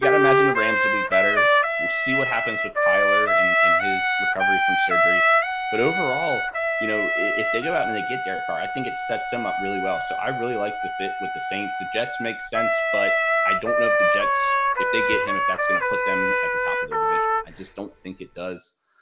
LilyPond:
\new Staff \with { instrumentName = "trumpet" } { \time 4/4 \tempo 4 = 110 g'4 c''4 e''8 d''8 e''4~ | e''4 d''4 e''4 fis''4 | g''4 e''4 fis''2 | e''2 fis''2~ |
fis''1~ | fis''2. e''4~ | e''4 d''4 cis''4 b'4 | cis''8 d''8 b'2 a'4 | }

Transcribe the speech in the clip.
got to imagine the Rams will be better. We'll see what happens with Kyler and, and his recovery from surgery. But overall, you know, if they go out and they get Derek Carr, I think it sets them up really well. So I really like the fit with the Saints. The Jets make sense, but I don't know if the Jets, if they get him, if that's going to put them at the top of their division. I just don't think it does.